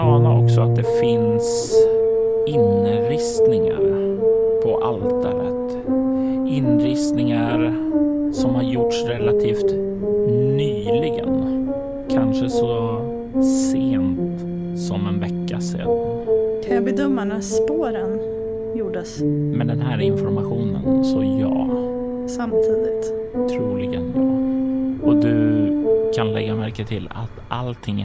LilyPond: \new Staff \with { instrumentName = "tuba" } { \time 4/4 \tempo 4 = 72 ais,4 ais4 a4 ais4 | a8 g8 a4 b4 c'4 | d'4 dis'8 d'8 c'8 ais8 gis8 g8 | gis4 ais8 c'8 cis'8 c'8 ais4 |
c'4 f2 ais8 a8 | g4 a2 d4 | g4 c'4 b4 a4 | b4 c'4 d'4 a4 | }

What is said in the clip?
ana också att det finns inristningar på altaret. Inristningar som har gjorts relativt nyligen. Kanske så sent som en vecka sedan. Kan jag bedöma när spåren gjordes? Med den här informationen så ja. Samtidigt? Troligen ja. Och du kan lägga märke till att allting